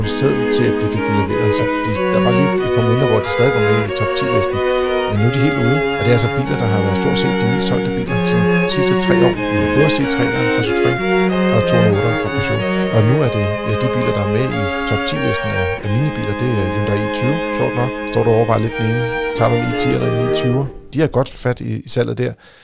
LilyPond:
<<
  \new Staff \with { instrumentName = "violin" } { \time 4/4 \tempo 4 = 93 gis'4. ais'8 b'4 cis''4 | dis''4 f''4 cis''4 dis''4 | f''2 fis''2~ | fis''8 gis''4 ais''4 gis''4 fis''8~ |
fis''8 f''4 dis''4 f''8 fis''8 dis''8~ | dis''2~ dis''8 f''4 g''8~ | g''8 gis''2.~ gis''8~ | gis''4 g''4 f''4 dis''4 | }
  \new Staff \with { instrumentName = "violin" } { \time 4/4 dis'2 gis'8 b'4 ais'8 | b'2 cis''4 b'8 ais'8 | gis'2 ais'2~ | ais'8 cis''2 c''4 ais'8~ |
ais'8 gis'8 ais'8 c''4 cis''4.~ | cis''8 c''2 cis''4.~ | cis''8 c''2.~ c''8~ | c''4 ais'4. gis'8 g'4 | }
  \new Staff \with { instrumentName = "viola" } { \time 4/4 b4. cis'8 dis'4 fis'4~ | fis'4 gis'4 fis'2 | cis'1~ | cis'8 gis'4 fis'8 f'8 dis'4 cis'8 |
dis'8 f'8 fis'8 gis'2 ais'8~ | ais'8 gis'2. ais'8~ | ais'8 dis'2.~ dis'8~ | dis'2 d'4 ais4 | }
  \new Staff \with { instrumentName = "cello" } { \time 4/4 gis2. fis4 | b4 ais8 gis8 ais4 b4 | cis'4 cis4 fis2~ | fis8 f4 fis4 gis4 ais8 |
c'8 cis'8 fis4 f8 dis8 cis8 fis8 | dis8 gis2 cis'4 ais8~ | ais8 gis2.~ gis8~ | gis4 ais4 ais,4 dis4 | }
>>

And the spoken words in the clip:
en seddel til, at de fik den leveret. Så Ja. de, der var lige et, et par måneder, hvor de stadig var med i top 10-listen. Men nu er de helt ude. Og det er altså biler, der har været stort set de mest solgte biler sådan de sidste tre år. Mm. Mm. Både C3'eren fra Citroën og 208'eren fra Peugeot. Mm. Og nu er det øh, de biler, der er med i top 10-listen af, af minibiler, det er Hyundai i20, sjovt nok. Står du overvejer lidt den ene, tager du en i10 eller en i20'er? De har godt fat i, i salget der.